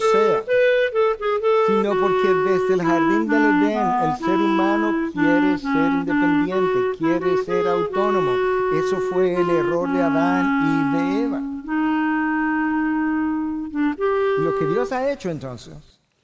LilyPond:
\new Staff \with { instrumentName = "clarinet" } { \time 4/4 \tempo 4 = 129 a'4 b'4 a'8 gis'8 a'4 | fis'2 e'4 d'4 | b4 e'2 d'4 | cis'4 d'4 fis'4 e'8 fis'8 |
gis'4 fis'2. | f'4 cis'2.~ | cis'4 dis'2.~ | dis'4. d'8 g'2 | }